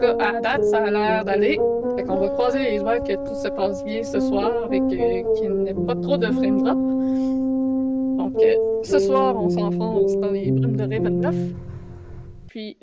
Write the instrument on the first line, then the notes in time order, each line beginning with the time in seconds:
tuba
0.00 A#3
0.55 G#3
1.06 F#3
1.29 G#3
1.56 A#3
1.81 B3
2.10 C#4
4.14 C4
4.42 A#3
4.68 C4
4.98 A#3
5.22 A3
5.49 G3
5.76 F3
6.28 C4
8.34 A3
8.89 G3
9.39 F3
9.93 G3
10.44 C3
10.97 F3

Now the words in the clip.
cas, à date, ça a l'air d'aller. Fait qu'on va croiser les doigts que tout se passe bien ce soir et qu'il n'y ait pas trop de frame drop. Donc, euh, ce soir, on s'enfonce dans les brumes de Ravenloft. Puis,